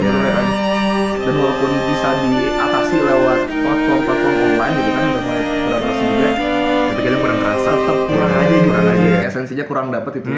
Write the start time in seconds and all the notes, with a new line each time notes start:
0.00 G3 G4 D5 A#5
1.16 C4 D#5 A5
2.31 D4 F4 D5
2.90 C5
3.47 D#4 A#4 G5
4.04 D4 F4
4.62 C4 D#4 D#5
5.18 A#3 D4
5.79 A3 C4 F5
6.37 B3 D4 D5
6.92 C4 D#4 D#5
7.50 G4 C5
8.08 F3 G#4 D5
8.66 D#5
8.96 F5